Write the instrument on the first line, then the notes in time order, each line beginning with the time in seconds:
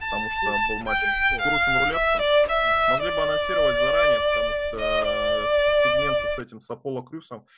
violin
0.00 A5
0.86 G5
1.38 F5
1.93 E5
2.18 D5
2.49 E5
2.99 D5
4.78 D#5
5.04 D5